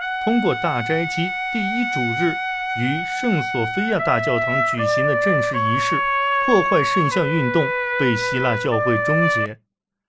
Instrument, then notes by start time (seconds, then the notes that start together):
trumpet
0.00 F#5
3.98 E5
4.78 D5
5.53 C#5
7.11 B4
8.71 D5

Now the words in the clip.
通过大斋期第一主日于圣索菲亚大教堂举行的正式仪式，破坏圣像运动被希腊教会终结，